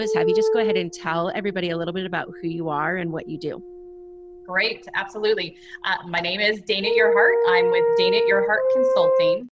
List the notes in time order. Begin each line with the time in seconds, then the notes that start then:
0.00 A4
0.85 F4
6.82 A#4
8.54 C5